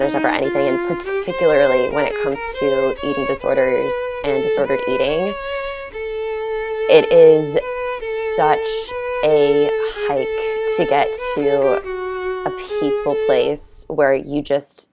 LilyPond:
\new Staff \with { instrumentName = "violin" } { \time 4/4 \tempo 4 = 142 dis'4 f'4. g'8 c''4~ | c''8 ais'8 gis'8 ais'8 c''4 cis''4 | b'2 a'4 b'4 | cis''2 a'2~ |
a'2 b'4 a'4~ | a'4 b'4 a'4. gis'8 | a'2~ a'8 b'8 a'8 g'8 | fis'2 gis'4 a'4 | }